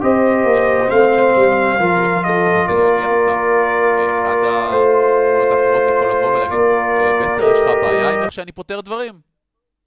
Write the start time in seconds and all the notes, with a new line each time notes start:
0.00 C4 G4 C5 D#5
0.43 A#3
0.89 A3 C4 F5
1.35 G3
1.79 F3 F4 A#4
2.23 A4 D#5
2.66 A#3 A#4 D5
4.68 A3 C5
6.50 A#3 A#4 D5
7.38 A3 G4 D#5
7.86 G3